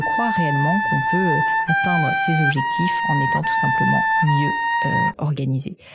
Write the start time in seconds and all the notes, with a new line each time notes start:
0.00 A5
1.67 G5
2.55 A#5
3.42 A5
4.25 A#5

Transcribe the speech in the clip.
crois réellement qu'on peut atteindre ces objectifs en étant tout simplement mieux euh, organisé.